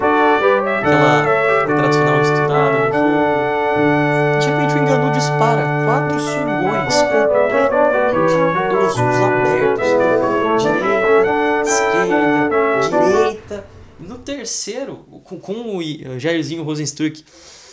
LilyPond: <<
  \new Staff \with { instrumentName = "trumpet" } { \time 4/4 \tempo 4 = 144 d''4. e''8 fis''4 e''4 | d''2 e''4 fis''4~ | fis''1~ | fis''2. e''8 fis''8~ |
fis''4. e''4 d''4 cis''8~ | cis''4. b'2 e''8 | d''8 cis''4 d''8 e''4 fis''4 | g''4 fis''4 e''4 d''4 | }
  \new Staff \with { instrumentName = "horn" } { \time 4/4 a'4 b'8 cis''8 d''4 cis''4 | a'1~ | a'1~ | a'1~ |
a'8 d''4. cis''4 b'4~ | b'8 ais'4 fis'2 e'8~ | e'4. d'8 a'2~ | a'2~ a'8 g'8 fis'4 | }
  \new Staff \with { instrumentName = "trombone" } { \time 4/4 fis'4 g'4 a'4. g'8 | fis'2 cis'4 d'4~ | d'1~ | d'1 |
e'8 d'8 cis'8 b8 cis'8 d'8 fis'8 g'8 | cis'8 fis'8 e'8 d'4. cis'8 b8~ | b4 a4 e'8 cis'8 d'4 | e'4 d'4 cis'4 d'8 fis'8 | }
  \new Staff \with { instrumentName = "tuba" } { \time 4/4 d'4 g4 d4 a4 | d2 a4 d'4~ | d'4 d2.~ | d2~ d8 d'4. |
cis'8 b8 a8 gis8 ais8 b4 e8~ | e8 fis4 b,4 b8 a8 gis8 | fis16 a16 gis8 a8 b8 cis'8 a8 d'4 | cis'4 d'4 a4 b8 a8 | }
>>